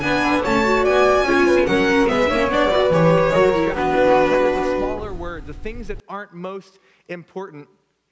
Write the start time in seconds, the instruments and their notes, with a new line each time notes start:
0.00 double bass B3, viola D4, flute B4, violin G#5
0.42 double bass A3, viola C#4, flute C#5, violin A5
0.63 viola F#4
0.83 double bass B3, flute D5, violin G#5
1.22 double bass C#4, viola F4, flute C#5
1.46 flute B4
1.66 double bass F#3, viola C#4, flute A#4, violin F#5
2.06 double bass G#3, viola B3, flute B4, violin E5
2.29 double bass A#3, viola C#4, flute C#5
2.48 double bass B3, viola D4, violin D5
2.70 viola F#4, flute B4
2.90 double bass E3, viola G4, violin C#5
3.32 double bass F#3, viola F#4, flute A#4
3.53 viola E4
3.72 double bass B3, viola D4, flute F#4, violin B4